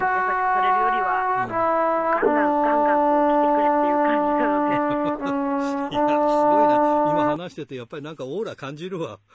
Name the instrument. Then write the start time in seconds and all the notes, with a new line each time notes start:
trombone
0.00 F#4
1.48 E4
2.24 D4
5.19 C#4
5.92 D4